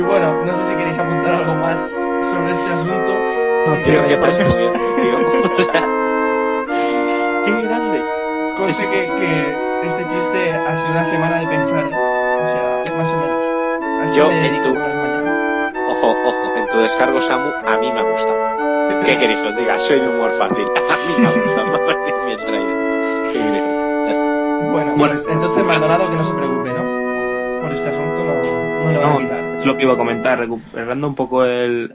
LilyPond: <<
  \new Staff \with { instrumentName = "trumpet" } { \time 4/4 \tempo 4 = 63 ais'2. dis''4~ | dis''4 cis''4 c''4 f''4 | fis''2. gis''4 | a''16 b''16 a''8 gis''4. a''4 fis''8 |
g''8 a''4 g''8 fis''8 e''4 fis''8~ | fis''4. d''2 e''8~ | e''8 fis''2 cis''4. | dis''4 e''2. | }
  \new Staff \with { instrumentName = "horn" } { \time 4/4 f'2 ais'4 a'8 ais'8 | c''4 ais'4 a'4 ais'4~ | ais'4 b'2. | cis''8 dis''4 b'4 a'4.~ |
a'8 b'2 cis''4 d''8~ | d''8 cis''4 b'2 a'8~ | a'2.~ a'8 gis'8 | fis'4 gis'2. | }
  \new Staff \with { instrumentName = "saxophone" } { \time 4/4 cis'8 dis'8 f'8 dis'8 f'4 fis'4 | f'2 dis'4 f'4 | dis'4. e'8 fis'8 dis'8 e'4~ | e'8 fis'4 e'2 d'8 |
e'8 fis'4 e'4 a'4.~ | a'8 fis'2 g'4 e'8~ | e'8 d'2 e'4. | b1 | }
  \new Staff \with { instrumentName = "bassoon" } { \time 4/4 ais8 c'8 cis'8 c'8 cis'4 c'8 ais8 | a8 f8 ais4 c'4 d'4 | dis'4 b8 cis'8 dis'8 b8 e'8 dis'8 | cis'8 b4 e'4 cis'4 d'8~ |
d'8 dis'4 e'4 a4 d'8~ | d'8 ais4 b2 cis'8~ | cis'8 d'2 a4 fis8 | b8 b,8 e2. | }
>>